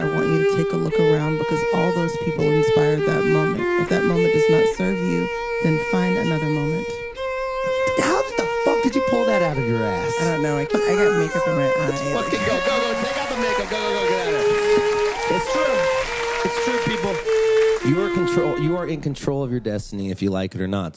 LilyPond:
\new Staff \with { instrumentName = "violin" } { \time 4/4 \tempo 4 = 101 g'4. a'8 ais'2 | a'4 g'4 f'8 g'8 a'4 | ais'1 | c''2 ais'4 c''4 |
ais'2 gis'4 c''4 | cis''2~ cis''8 b'8 ais'4 | gis'4. ais'8 c''4 ais'4~ | ais'4 a'4 f'2 | }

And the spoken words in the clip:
I want you to take a look around because all those people inspired that moment. If that moment does not serve you, then find another moment. How did the fuck did you pull that out of your ass? I don't know. I, keep, I got makeup in my eye. Let's Fucking go, go, go. Take out the makeup. Go, go, go. Get out of here. It's true. It's true, people. You're control. You are in control of your destiny if you like it or not.